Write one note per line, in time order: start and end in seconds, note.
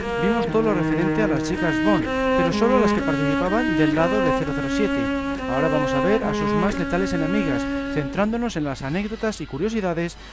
0.00 0.47 A#3
0.47 1.54 D#3
1.55 2.02 D#4
2.05 2.51 C4
2.51 2.98 G#3
2.98 3.46 C#4
3.46 3.94 D#4
3.97 4.43 C4
4.43 5.38 C#4
5.38 6.21 C4
6.21 6.69 G#3
6.71 8.14 C#4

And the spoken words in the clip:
vimos todo lo referente a las chicas Bond, pero solo las que participaban del lado de 007. Ahora vamos a ver a sus más letales enemigas, centrándonos en las anécdotas y curiosidades